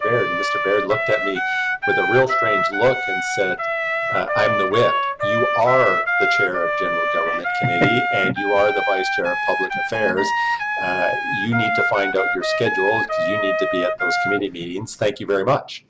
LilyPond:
\new Staff \with { instrumentName = "trumpet" } { \time 4/4 \tempo 4 = 133 d''2 e''4 fis''4 | g''4 e''4 fis''2 | e''4. d''4 cis''4 d''8~ | d''8 e''4 f''4 d''4.~ |
d''8 f''2 g''4.~ | g''8 gis''4 g''8 gis''8 ais''4 gis''8~ | gis''4. f''4 fis''8 f''8 dis''8 | gis''4 dis''2 f''4 | }